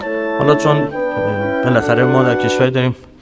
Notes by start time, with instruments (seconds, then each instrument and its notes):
0.00 bassoon A3, horn E4 C#5, clarinet A5
0.90 bassoon B3, horn D4 B4, clarinet G5
1.35 bassoon C#4, horn E4
1.76 bassoon D4, horn F#4 A4, clarinet F#5
2.22 horn B4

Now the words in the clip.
حالا چون بالاخره ما در کشوری داریم